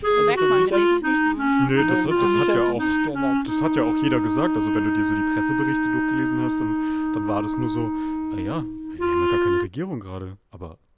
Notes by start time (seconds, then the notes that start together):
0.02 G#4
0.34 F#4
0.69 F4
1.00 D#4
1.35 C#4
1.73 D#4
2.07 F4
2.76 D#4
3.11 C#4
3.44 D#4
8.98 F4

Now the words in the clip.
Also Merkt für man mich hat sich nicht, Hm. Nee, das, das mich hat ja auch. Das hat ja auch jeder gesagt. Also wenn du dir so die Presseberichte durchgelesen hast, dann, dann war das nur so, ah ja, wir haben ja gar keine Regierung gerade, aber